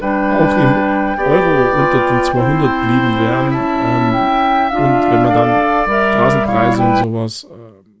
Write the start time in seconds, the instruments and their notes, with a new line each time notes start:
0.00 bassoon G3, clarinet D4, oboe B4, flute G5
1.16 bassoon B3, clarinet G4, oboe D5
1.74 clarinet F4
2.34 bassoon C4, clarinet E4, oboe C5
3.50 bassoon C#4, oboe E5, flute A5
4.12 flute G5
4.69 bassoon D4, clarinet F4, flute F5
5.29 clarinet A4, oboe D5
5.86 bassoon G3, clarinet A#4, flute E5
6.45 clarinet E4, oboe C#5, flute F5
6.77 oboe B4, flute G5